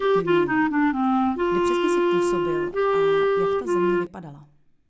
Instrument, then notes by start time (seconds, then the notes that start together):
clarinet
0.00 G4
0.24 F4
0.46 D#4
0.70 D4
0.92 C4
1.36 F4
2.73 G4
3.64 F4